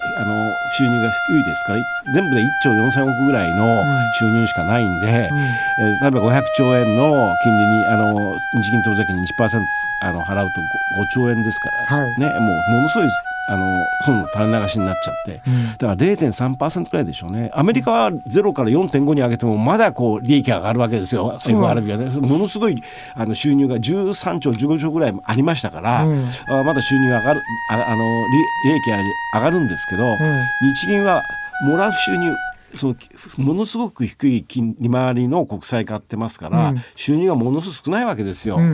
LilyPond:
\new Staff \with { instrumentName = "clarinet" } { \time 4/4 \tempo 4 = 59 f''2 g''4 f''4~ | f''4 g''4 dis''4 f''4 | g''4 gis''4 g''4 gis''4 | f''4 fis''4 dis''8 e''8 fis''4~ |
fis''1~ | fis''1~ | fis''2 gis''4 ais''4~ | ais''4 gis''2 fis''4 | }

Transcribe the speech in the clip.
あの収入が低いですから全部で1兆4000億ぐらいの収入しかないんで、えー例えば500兆円の金利にあの日銀当座金に1%あの払うと 5, 5兆円ですから、はい。ねもうものすごいあの損の垂れ流しになっちゃって、だから0.3%くらいでしょうね。アメリカは0から4.5に上げてもまだこう利益が上がるわけですよ。FRB はね。ものすごい あの収入が13兆15兆ぐらいありましたから、あまだ収入が上がるああの利利益が上がるんですけど、ん。日銀はもらう収入そのものすごく低い金利回りの国債買ってますから、収入がものすごく少ないわけですよ、